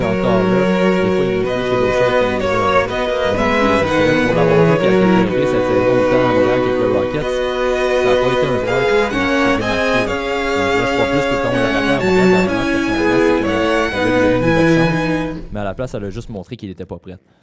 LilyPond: <<
  \new Staff \with { instrumentName = "violin" } { \time 4/4 \tempo 4 = 125 cis''2. dis''4~ | dis''4 cis''4 dis''4 e''4 | fis''4 cis''2 b'4~ | b'2. dis''4~ |
dis''2 f''4 fis''4 | gis''4 f''2. | fis''4 a''4 gis''2 | fis''2 gis''2 | }
  \new Staff \with { instrumentName = "violin" } { \time 4/4 ais'2. b'4~ | b'4 cis''4 b'2~ | b'2 ais'4 fis'4~ | fis'2. b'4~ |
b'2. cis''4 | dis''4 cis''2.~ | cis''2. gis'4 | cis''4 b'2. | }
  \new Staff \with { instrumentName = "viola" } { \time 4/4 fis'1~ | fis'2. b8 cis'8 | dis'8 b8 gis'4 fis'8 e'8 dis'4~ | dis'2. fis'4~ |
fis'2 gis'4 cis'4 | gis'1 | cis'4 fis'4 e'2~ | e'4 dis'4 e'4 dis'4 | }
  \new Staff \with { instrumentName = "cello" } { \time 4/4 fis2. b,4 | b4 ais4 b8 ais8 gis4 | dis4 e4 fis4 b,4~ | b,2. b4~ |
b2 ais8 gis8 ais4 | c'4 cis'2. | a8 gis8 fis4 cis'4 b4 | a4 b4 e2 | }
>>